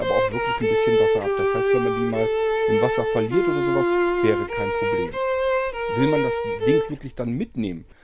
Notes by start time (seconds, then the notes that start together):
0.00 C5
0.30 A#4
0.61 A4
1.22 G4
2.13 A4
3.30 F4
4.48 A#4
5.12 C5
5.72 A#4
6.58 A4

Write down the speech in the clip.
aber auch wirklich ein bisschen Wasser ab. Das heißt, wenn man die mal im Wasser verliert oder sowas, wäre kein Problem. Will man das Ding wirklich dann mitnehmen